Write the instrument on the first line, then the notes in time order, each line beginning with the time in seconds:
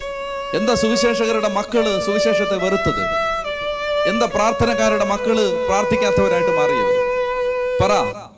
violin
0.00 C#5
1.73 D5
2.58 E5
3.44 D5
4.30 C#5
5.15 B4